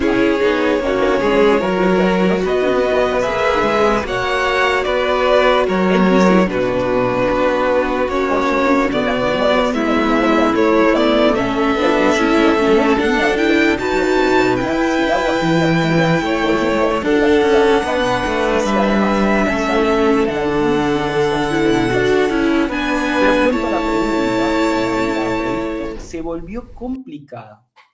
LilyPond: <<
  \new Staff \with { instrumentName = "violin" } { \time 4/4 \tempo 4 = 74 cis''2. dis''4 | e''4 fis''4 d''4 cis''4 | b'2 cis''4 d''4 | e''4 cis''8 d''8 e''2 |
fis''8 g''8 a''4 g''2~ | g''4 fis''2 e''4~ | e''4 fis''2. | gis''4 a''2. | }
  \new Staff \with { instrumentName = "violin" } { \time 4/4 gis'4 fis'8 gis'8 ais'4 b'4~ | b'4 cis''4 b'4 ais'4 | fis'1 | e'2 a'2~ |
a'4 b'2. | cis''4 a'4 b'2 | a'1 | b'4 cis''2. | }
  \new Staff \with { instrumentName = "viola" } { \time 4/4 e'8 dis'8 cis'4 fis'2 | gis'4 fis'2~ fis'8. e'16 | d'2 cis'4 b4~ | b4 a8 b8 cis'8 d'8 e'8 cis'8 |
d'8 e'8 fis'4 e'2~ | e'4 d'2. | cis'4 d'4. e'8 fis'8 e'8 | d'4 e'2. | }
  \new Staff \with { instrumentName = "cello" } { \time 4/4 cis'8 b8 ais8 gis8 fis4 b4 | ais8 gis8 ais4 b4 fis4 | b,4 b4 ais4 b4 | gis4 a4. b8 cis'8 a8 |
d'4 dis'4 e'4 e4 | a4 d'8 cis'8 b8 a8 g4 | a4 d2 d'8 cis'8 | b4 a2. | }
>>